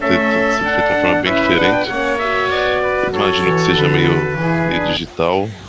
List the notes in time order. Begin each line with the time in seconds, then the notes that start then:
0.00 A3 C#4 A4 E5
0.61 D4 F#5
1.23 C#4 E4 B4 E5
1.55 B3 D4 F#5
1.71 G5
1.85 A#3 C#4 C#5 F#5
2.18 F#4 E5
2.50 B3 D5
2.82 B4
3.12 F#3 A4 C#5
3.44 E3
3.75 D3 B4
4.34 E3 E4 G#4
4.70 D4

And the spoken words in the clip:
ter, ter sido feito de uma forma bem diferente. Imagino que seja meio, meio digital,